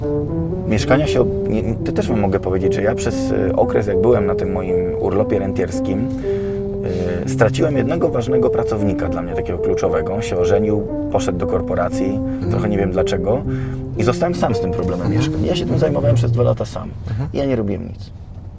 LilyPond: \new Staff \with { instrumentName = "tuba" } { \time 4/4 \tempo 4 = 116 d8 e8 fis8 d8 g4 fis8 e8 | fis4 g4 c'4 b8 a8 | gis4 a4 b4 c'4 | g2 c4 c'8 ais8 |
a4 d'8 c'8 ais8 a8 ais4 | a4 d'8 c'8 b4 c'4 | f4 g4 c4 f4 | ais4 dis4 f4 ais,4 | }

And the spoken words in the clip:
Mieszkania się. to też Wam mogę powiedzieć, że ja przez y, okres, jak byłem na tym moim urlopie rentierskim, y, straciłem jednego ważnego pracownika dla mnie, takiego kluczowego. On się ożenił, poszedł do korporacji, Mhm. trochę nie wiem dlaczego. I zostałem sam z tym problemem mieszkań. Ja się tym zajmowałem przez dwa lata sam. I ja nie robiłem nic.